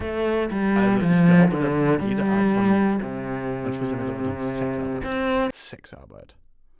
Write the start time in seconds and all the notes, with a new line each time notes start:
0.00 A3
0.50 G3
1.00 F3
1.50 D3
1.99 G3
3.01 C3
5.03 C4